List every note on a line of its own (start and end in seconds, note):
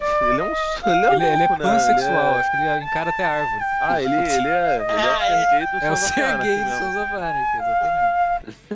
0.00 0.38 D5
0.38 0.78 D#5
0.82 1.18 F5
1.18 1.58 G5
1.62 2.00 F5
2.00 2.80 G5
2.80 3.59 A5
3.59 3.99 G5
4.03 4.78 F5
4.78 5.18 D#5
5.19 5.59 F5
5.59 7.19 G5
7.20 7.59 G#5
7.59 8.39 F5